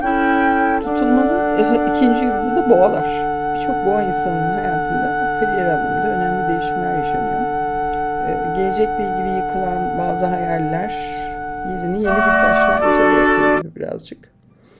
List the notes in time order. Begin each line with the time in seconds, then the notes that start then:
0.00 C#4 E4 A4 G5
0.82 D4 F#5
2.42 D3
12.03 A3 F#4 D5
12.80 D4 F#4 A4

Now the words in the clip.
Tutulmanın eh, ikinci yıldızı da boğalar. Birçok boğa insanının hayatında kariyer anlamında önemli değişimler yaşanıyor. Eh, gelecekle ilgili yıkılan bazı hayaller yerini yeni bir başlangıca bırakıyor gibi birazcık.